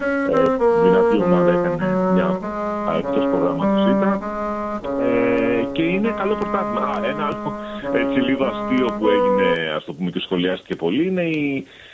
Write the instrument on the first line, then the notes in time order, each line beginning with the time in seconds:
bassoon
0.00 C#4
0.32 C4
0.58 A#3
1.17 F3
1.79 F#3
2.41 G#3
3.01 C#3
3.59 G3
4.20 G#3
4.82 C#3
6.03 G#3
7.81 C#3
8.40 G#3
9.01 B3